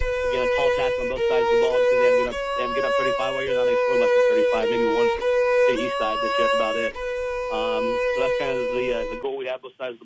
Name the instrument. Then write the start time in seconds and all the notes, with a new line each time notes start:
violin
0.00 B4
1.16 A#4
1.70 B4
2.31 C#5
3.47 B4
4.60 A#4
5.20 B4
5.76 C#5
6.94 B4